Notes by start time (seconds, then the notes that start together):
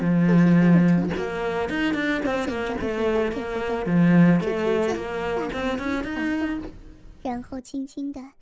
0.00 F3
1.16 A#3
1.69 D#4
1.94 D4
2.25 C4
2.48 A#3
2.80 A3
3.31 A#3
3.86 F3
4.40 A3
4.95 A#3
5.52 C4
5.78 C#4
6.03 D#4